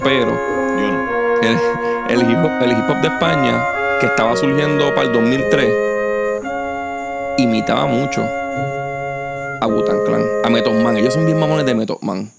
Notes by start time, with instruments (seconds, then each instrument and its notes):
0.00 tuba C#4, trombone F4, horn G#4, trumpet C#5
0.54 tuba C4
1.06 tuba A#3, horn A#4
2.12 tuba C4, trombone D#4, horn D#5, trumpet F#5
3.22 tuba C#4, trombone F4, trumpet F5
3.72 trombone G#4, horn C#5
4.25 tuba F#3, trombone A#4, trumpet D#5
5.35 tuba G#3, trombone G#4, horn C5
6.42 tuba C#4, horn C#5, trumpet F5
8.56 tuba C#3
9.63 tuba G#3, horn C5, trumpet D#5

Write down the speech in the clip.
pero Yo no. el, el hip hop, el hip hop de España, que estaba surgiendo para el 2003, imitaba mucho a Clan, a Method Man. Ellos son bien mamones de Method Man.